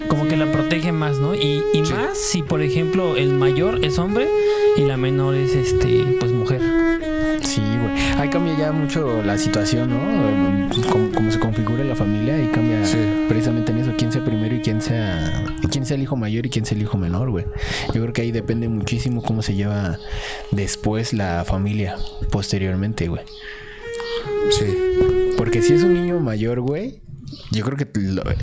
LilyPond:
\new Staff \with { instrumentName = "viola" } { \time 4/4 \tempo 4 = 73 dis'4 gis'2 fis'4~ | fis'4 gis'4 fis'2 | e'8 dis'8 cis'2 dis'4 | cis'4 fis'8 e'8 dis'2~ |
dis'1 | gis'1~ | gis'1~ | gis'4 ais'8 gis'8 fis'4 f'4 | }